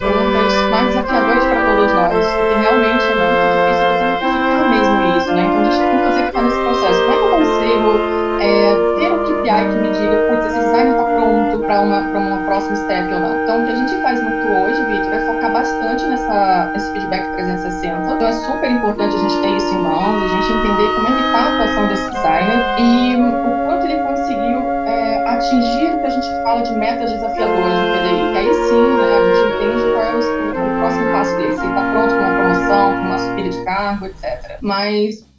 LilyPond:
<<
  \new Staff \with { instrumentName = "flute" } { \time 4/4 \tempo 4 = 57 d''4 c''8 d''8 e''4 f''4 | g''4 f''4 dis''2 | d''4 dis''4 f''4 g''4~ | g''1~ |
g''4. gis''8 ais''2 | gis''4 fis''4 f''2~ | f''2. cis''8 c''8 | cis''4 c''4 ais'2 | }
  \new Staff \with { instrumentName = "oboe" } { \time 4/4 b'4 g'4 c''2~ | c''4. b'8 c''2 | ais'1~ | ais'1~ |
ais'2. dis''4~ | dis''4 c''4 cis''2~ | cis''2 c''4 ais'4~ | ais'4 a'4 f'2 | }
  \new Staff \with { instrumentName = "clarinet" } { \time 4/4 g'4 e'4 a'2 | e'4 f'4 g'4 f'4~ | f'4 dis'4. d'8 dis'4~ | dis'1~ |
dis'2 f'4 fis'4 | dis'4 gis'2.~ | gis'2 f'2 | fis'8 dis'8 c'8 cis'16 dis'16 cis'2 | }
  \new Staff \with { instrumentName = "bassoon" } { \time 4/4 g4 c'8 b8 a4 f4 | c'4 d'4 c'8 ais8 a4 | ais8 gis8 g8 dis8 ais4 dis4~ | dis1~ |
dis4 dis'4 d'4 dis'4 | c'4 gis4 cis'2~ | cis'2 a4 ais4 | dis4 f4 ais,2 | }
>>